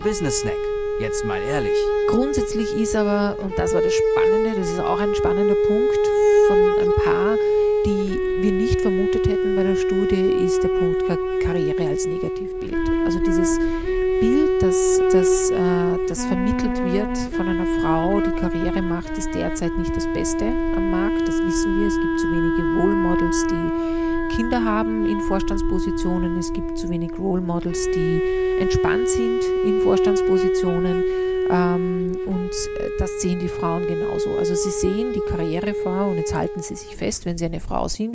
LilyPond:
\new Staff \with { instrumentName = "viola" } { \time 4/4 \tempo 4 = 52 gis'2. a'4 | gis'2. fis'4~ | fis'2. e'4 | fis'2 b4 e'4~ |
e'8 dis'8 e'2.~ | e'1 | fis'1 | gis'1 | }